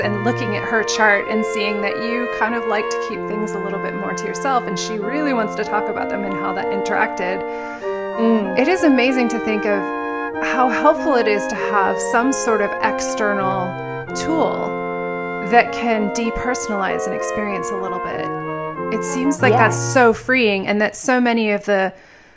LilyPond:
<<
  \new Staff \with { instrumentName = "trumpet" } { \time 4/4 \tempo 4 = 96 d''4. dis''8 f''4 dis''4 | cis''4 c''2. | f''1~ | f''8 ais''4 gis''4 g''4 gis''8~ |
gis''8 g''4 gis''4 ais''4 gis''8~ | gis''8 g''2 f''4.~ | f''2. dis''4 | cis''8 c''8 cis''4 c''4 ais'4 | }
  \new Staff \with { instrumentName = "horn" } { \time 4/4 ais'2 c''2 | ais'4 a'2.~ | a'4 ais'2.~ | ais'8 d''4 c''4 ais'4.~ |
ais'4. c''4 cis''4 c''8~ | c''2 ais'8 a'4.~ | a'4 ais'2 c''4 | ais'2 a'4 f'4 | }
  \new Staff \with { instrumentName = "trombone" } { \time 4/4 f'1~ | f'1 | c'4 d'8 dis'8 f'8 d'4.~ | d'8 g'8 f'8 dis'8 f'8 g'4 f'8~ |
f'8 dis'2 ais4 f'8~ | f'4. e'4 c'4.~ | c'4 cis'8 dis'8 f'4 fis'8 f'8~ | f'4 fis'8 dis'8 c'8 cis'16 dis'16 cis'4 | }
  \new Staff \with { instrumentName = "tuba" } { \time 4/4 ais,4 ais4 a2 | ais4 f2.~ | f4 ais8 c'8 d'8 ais4.~ | ais8 g4 c'8 d'8 dis'4 d'8~ |
d'8 dis'4 c'4 g4 gis8 | ais8 c'4 c4 f4.~ | f4 ais8 c'8 cis'4 a4 | ais4 dis4 f4 ais,4 | }
>>